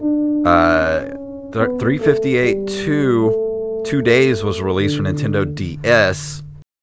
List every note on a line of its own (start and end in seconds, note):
0.00 0.77 D4
0.77 1.57 C#4
1.59 1.99 B3
1.99 2.39 A3
2.42 3.20 G3
3.20 4.79 A3
4.79 5.59 D3